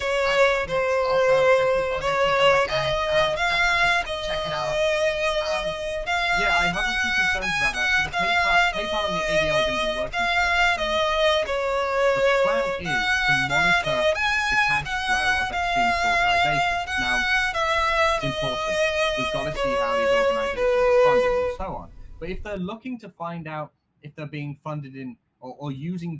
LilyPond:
\new Staff \with { instrumentName = "violin" } { \time 4/4 \tempo 4 = 89 cis''4 c''2 cis''4 | dis''4 f''4 dis''2~ | dis''4 f''4 fis''4 gis''8 fis''8 | f''4 dis''2 f''4 |
dis''4 cis''2 fis''4 | f''8 dis''8 gis''4 fis''4 f''4~ | f''4 fis''4 e''4 dis''4~ | dis''4 cis''4. b'4. | }